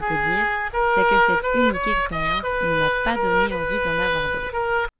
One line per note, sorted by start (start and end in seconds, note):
0.00 0.70 G#4
0.73 1.42 A#4
1.42 1.73 B4
1.73 2.08 C#5
2.11 2.43 D#5
2.43 3.13 B4
3.14 3.49 A#4
3.49 4.53 B4
4.53 4.87 A#4